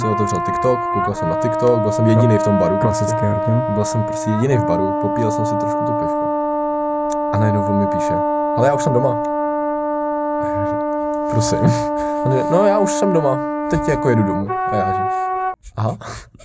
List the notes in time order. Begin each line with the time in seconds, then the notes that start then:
0.00 F4
1.11 D#4
4.45 D4
14.47 F#4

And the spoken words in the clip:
si otevřel TikTok, koukal jsem na TikTok, byl jsem jediný v tom baru. prostě. Klasický Artem. Byl jsem prostě jediný v baru, popíjel jsem si trošku to pivko. A najednou on mi píše, ale já už jsem doma. A já že, prosím. On je, no já už jsem doma, teď jako jedu domů. A já že, aha.